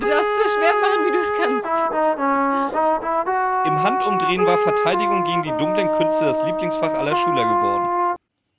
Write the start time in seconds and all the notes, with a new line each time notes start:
0.01 G#4
1.63 E4
1.91 D#4
2.17 C#4
2.73 D#4
3.01 E4
3.26 F#4
4.37 G#4
4.92 F4
5.46 D#4
7.09 F4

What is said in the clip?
Du darfst so schwer machen, wie du es kannst. Im Handumdrehen war Verteidigung gegen die dunklen Künste das Lieblingsfach aller Schüler geworden.